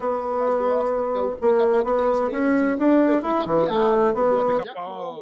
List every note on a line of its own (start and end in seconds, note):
0.00 1.35 B3
1.41 1.84 A#3
1.84 2.30 B3
2.31 2.77 C#4
2.78 3.22 D4
3.22 3.45 E4
3.46 3.69 E3
3.69 4.13 A3
4.13 4.60 B3